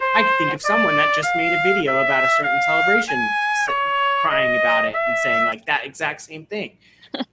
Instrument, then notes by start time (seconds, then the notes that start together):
trumpet
0.00 C5
0.63 D5
1.22 F5
1.86 E5
2.43 F5
3.07 G#5
3.67 C#5
4.29 D#5
4.93 E5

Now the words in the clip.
I could think Yeah. of someone that just made a video about a certain celebration s- crying about it and saying like that exact same thing.